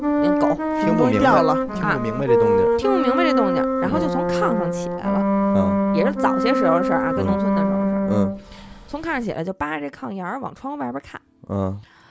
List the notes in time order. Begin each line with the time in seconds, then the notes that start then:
0.00 D4
0.57 D#4
1.11 C4
1.67 G#3
2.26 A#3
2.80 C4
3.89 F3
5.02 G3
6.14 C4
7.23 G3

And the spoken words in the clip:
嗯狗，听不明白掉了，嗯听不明白这动静听不明白这动静，然后嗯。就从炕上起来了，嗯也是早些时候的事儿啊，跟嗯。农村的时候的事儿。嗯。从炕上起来就扒着这炕沿儿往窗户外边看，嗯。